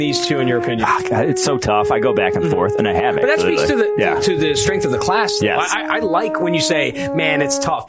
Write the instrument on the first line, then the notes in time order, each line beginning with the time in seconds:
horn
0.00 F4
0.86 F#4
1.63 G#4
5.69 D#4
6.90 C#4